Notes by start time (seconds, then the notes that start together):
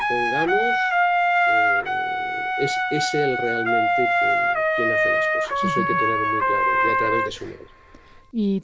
0.00 G#5
0.47 F#5
0.91 F5
1.85 F#5
3.65 F5
4.55 D#5
5.50 C#5
6.40 C5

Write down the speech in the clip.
pongamos, eh, es, es, él realmente quien, quien hace las cosas. Eso hay que tenerlo muy claro y a través de su madre. Y